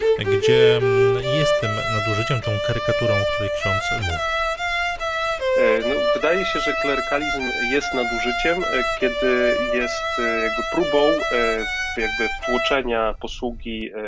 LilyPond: \new Staff \with { instrumentName = "violin" } { \time 4/4 \tempo 4 = 150 a'8 g'8 a'4 g'4 d''4 | e''2 d''2~ | d''4 e''8 f''8 g''16 f''16 e''4 f''8~ | f''8 e''4 c''4 d''4 e''8~ |
e''2 f''8 g''4 f''8~ | f''4. e''4 d''4.~ | d''8 e''2~ e''8 d''4 | e''4 fis''4 g''4 e''4 | }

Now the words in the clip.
gdzie mm, jest tym nadużyciem, tą karykaturą, o której ksiądz mówi? E, no, wydaje się, że klerykalizm jest nadużyciem, kiedy jest jakby próbą jakby wtłoczenia posługi